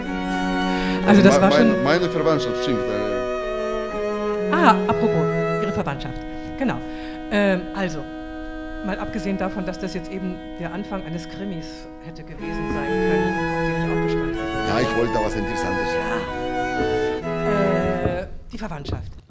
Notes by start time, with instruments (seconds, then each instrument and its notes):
0.00 cello F#3, viola C#4, violin F#5
0.06 violin A#4
1.01 viola F#4, violin C#5
1.94 cello B3, violin B4 D#5
3.40 cello A3
3.90 cello G#3, viola G#4
4.39 cello F#3
4.89 cello E3, violin E5
5.84 cello B3, viola D#4, violin F#5
12.37 cello G#3, viola E4, violin G#5
12.85 cello F#3, violin A4
13.34 cello E3, violin B4
13.85 violin G#4
14.32 cello A3, violin C#5 F#5
14.81 violin G#5
15.04 violin A5
15.28 cello B3, violin B4 G#5
16.25 cello B2, viola D#4, violin F#5
16.75 violin A4
17.20 cello E3, viola B3, violin G#4 E5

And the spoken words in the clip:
Also das war meine, schon. meine Verwandtschaft schimpft alle. Ja. Ah, apropos, Ihre Verwandtschaft. Genau. Ähm, also, mal abgesehen davon, dass das jetzt eben der Anfang eines Krimis hätte gewesen sein können, auf den ich auch gespannt gewesen Ja, wäre. ich wollte da was Interessantes Ja. sagen. Äh, die Verwandtschaft.